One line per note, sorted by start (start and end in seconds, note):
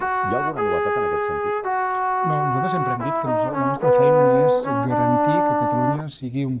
0.00 0.54 F#4
0.57 1.63 G#4
1.63 3.00 F#4
3.00 3.26 E4
3.26 3.52 D#4
3.52 3.79 C#4
3.81 4.63 B3
4.63 4.88 C#4
4.88 5.98 D4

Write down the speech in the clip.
Hi ha alguna novetat en aquest sentit? No, nosaltres sempre hem dit que la nostra feina és garantir que Catalunya sigui un